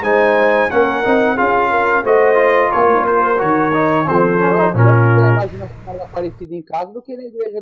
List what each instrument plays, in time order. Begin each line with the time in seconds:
0.00 tuba G#3, trombone D#4, horn C5, trumpet G#5
0.70 tuba A#3, trombone C#4, horn A#4, trumpet F#5
1.04 tuba C4, trombone D#4
1.35 tuba C#4, trombone F4, horn G#4, trumpet F5
1.70 horn A#4
2.03 tuba A3, trombone F#4, horn C5, trumpet D#5
2.34 trombone F4
2.71 tuba A#3, horn A#4, trumpet C#5
3.06 trumpet C5
3.38 tuba D#3, trombone F#4, trumpet C#5
3.73 trombone D#4
4.05 tuba F3, trombone C4, horn A4, trumpet C5
4.38 trombone C#4
4.57 trombone D#4
4.74 tuba A#2, trombone C#4, horn F4, trumpet A#4